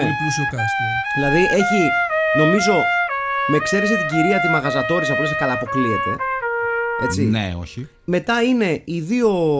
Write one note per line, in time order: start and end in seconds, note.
0.00 0.51 G#5
0.57 1.04 G5
1.04 1.55 G#5
1.58 2.09 F5
2.09 2.57 D#5
2.57 3.08 F5
3.08 3.59 C#5
3.59 4.10 D#5
4.11 4.62 F5
4.63 5.65 D#5
5.66 6.17 C#5
6.19 6.41 C5
6.41 7.18 A#4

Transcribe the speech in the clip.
πολύ πλούσιο cast. Ναι. Δηλαδή έχει, νομίζω, με εξαίρεση την κυρία τη Μαγαζατόρισα που λες καλά αποκλείεται. Έτσι. Ναι, όχι. Μετά είναι οι δύο